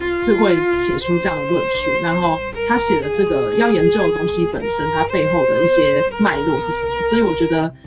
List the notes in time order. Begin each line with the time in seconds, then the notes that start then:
0.00 F4
1.00 C5
2.54 A#4
3.02 G#4
4.60 A#4
5.09 C5
6.11 A#4